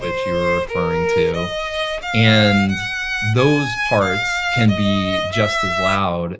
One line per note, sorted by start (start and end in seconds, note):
0.00 0.67 C5
0.68 1.33 A#4
1.33 2.00 D#5
2.02 2.68 F5
2.68 3.35 F#5
3.36 4.00 G#5
4.00 4.67 F5
4.68 5.32 D#5
5.32 5.98 E5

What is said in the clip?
which you were referring to. And those parts can be just as loud.